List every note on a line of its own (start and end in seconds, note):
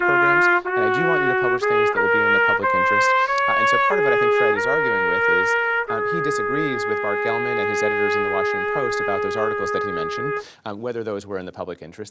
0.00 0.63 F4
0.65 1.61 F#4
1.61 1.94 G#4
1.96 2.61 A#4
2.62 3.27 C5
3.27 3.90 C#5
3.90 4.55 G#4
4.55 5.85 A#4
5.88 10.44 G#4